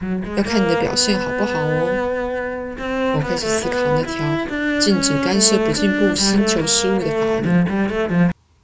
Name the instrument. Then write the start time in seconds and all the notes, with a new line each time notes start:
cello
0.01 F#3
0.25 G#3
0.44 A#3
0.85 B3
2.78 C4
3.21 B3
3.41 A3
3.62 B3
4.04 E4
4.49 D4
4.90 C#4
5.32 A3
5.75 D4
6.18 G3
6.38 A3
6.60 A#3
7.01 A3
7.44 F3
7.68 G3
7.89 A3
8.09 F3